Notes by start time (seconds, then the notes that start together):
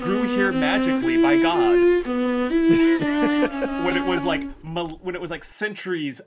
0.00 B3
0.51 C4
1.01 E4
1.52 F4
2.05 B3
2.50 E4
3.00 D4
3.50 C#4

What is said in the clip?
grew here magically by God. when it was like when it was like centuries